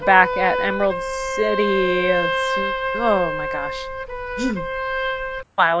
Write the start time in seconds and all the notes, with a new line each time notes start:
0.00 B4
0.88 C5
4.07 B4
4.55 C5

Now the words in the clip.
back at Emerald City, uh, oh my gosh, a while